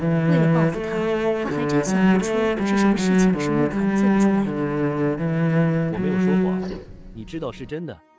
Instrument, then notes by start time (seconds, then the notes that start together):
cello
0.00 E3
0.73 A3
1.49 D3
1.86 F#3
2.20 A3
2.59 G3
2.97 F#3
3.33 D3
3.71 G3
4.45 D3
5.18 E3
5.96 F#3